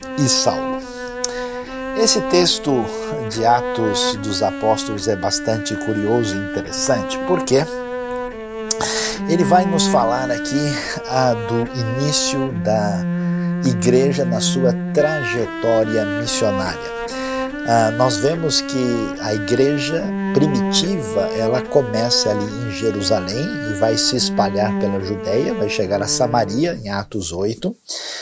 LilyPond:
\new Staff \with { instrumentName = "cello" } { \time 4/4 \tempo 4 = 72 c'4 b4 c'4 a4 | b4 cis'4 d'2 | c'4 b4 a4 g4 | d'4 ais4 c'4 f4~ |
f2 f'8 e'8 d'8 c'8 | ais8 c'8 d'4 cis'4 d'4 | g4 a4 b4 cis'4 | d'4 g4 a4 d4 | }